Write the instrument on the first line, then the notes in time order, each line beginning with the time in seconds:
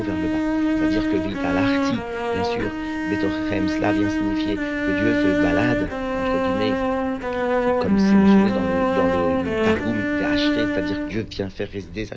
cello
0.00 D#4
1.34 C#4
1.94 A#3
2.63 D#4
4.56 D4
5.90 C4
7.21 B3
7.86 G3
8.48 C4
9.44 A3
9.79 D4